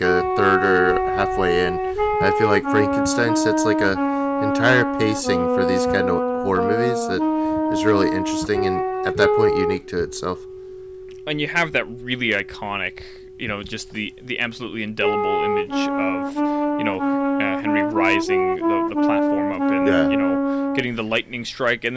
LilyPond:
\new Staff \with { instrumentName = "saxophone" } { \time 4/4 \tempo 4 = 92 fis'2. gis'4 | cis'4 dis'4 cis'2 | b2 ais4 dis'4~ | dis'4 fis'4 gis'4 fis'4~ |
fis'1~ | fis'2. gis'4 | cis'4 d'4 cis'4 d'8 e'8 | fis'8 e'8 d'4 cis'2 | }